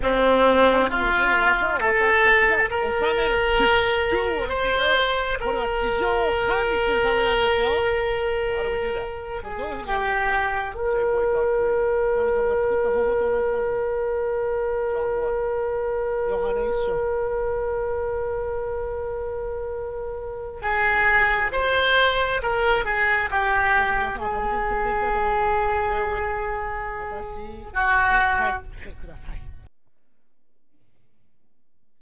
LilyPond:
\new Staff \with { instrumentName = "oboe" } { \time 4/4 \tempo 4 = 67 c'4 f'4 a'4 ais'4~ | ais'4 c''4 ais'2~ | ais'2~ ais'8 gis'8 g'4 | ais'1~ |
ais'1~ | ais'2. gis'4 | c''4 ais'8 gis'8 g'4 gis'4~ | gis'2. fis'4 | }